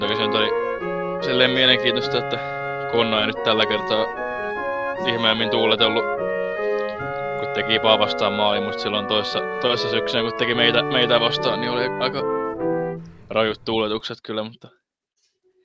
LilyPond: <<
  \new Staff \with { instrumentName = "trumpet" } { \time 4/4 \tempo 4 = 148 cis''2. dis''4~ | dis''4 f''2.~ | f''16 ais''2 gis''4.~ gis''16~ | gis''16 ais''4 gis''8 fis''8 f''4 dis''8.~ |
dis''4~ dis''16 f''2~ f''8.~ | f''4 fis''4 d''2~ | d''4 cis''4 d''2~ | d''4 b'4 a'4 g'4 | }
  \new Staff \with { instrumentName = "horn" } { \time 4/4 gis'4 ais'8 c''8 cis''2 | c''4 cis''2.~ | cis''2~ cis''16 dis''4 cis''8.~ | cis''4~ cis''16 c''4 cis''4.~ cis''16~ |
cis''16 c''4 cis''2~ cis''8.~ | cis''2 b'4 a'4 | b'4 a'2.~ | a'4 g'4 e'2 | }
  \new Staff \with { instrumentName = "trombone" } { \time 4/4 f'2 gis'4 ais'4 | gis'1~ | gis'16 fis'2. f'8.~ | f'16 fis'8 f'8 dis'4 cis'8 f'8 ais'8.~ |
ais'16 gis'2.~ gis'8.~ | gis'4 fis'2. | e'2 fis'2 | d'2 c'4 b4 | }
  \new Staff \with { instrumentName = "tuba" } { \time 4/4 cis'8 c'8 ais4 f4 fis4 | gis4 cis2~ cis16 cis'8 c'16~ | c'16 ais8 gis8 fis8 ais8 b8 gis8 cis'8.~ | cis'16 fis4 gis4 ais8 gis8 fis8.~ |
fis16 gis4 cis2 b8.~ | b4 ais4 b4 fis4 | gis4 a4 d2 | fis4 g4 a4 e4 | }
>>